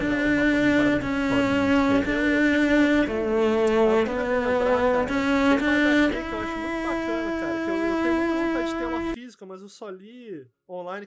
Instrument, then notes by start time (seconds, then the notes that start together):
cello
0.00 D4
1.01 C#4
2.05 D4
3.07 A3
4.06 B3
5.08 C#4
5.60 D4
6.12 E4